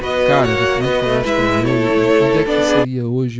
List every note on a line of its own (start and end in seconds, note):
0.00 0.42 B3
0.00 1.22 F#4
0.00 0.42 B4
0.00 0.44 D#5
0.42 0.84 A#3
0.42 0.83 C#5
0.42 0.80 F#5
0.80 1.04 B3
0.80 1.64 B4
0.80 1.21 D#5
1.04 1.24 A3
1.24 1.64 G#3
1.24 2.46 E4
1.24 1.64 E5
1.64 2.46 A3
1.64 2.66 A4
1.64 2.46 C#5
2.46 2.85 B3
2.46 2.85 D4
2.46 2.85 D5
2.66 2.85 G#4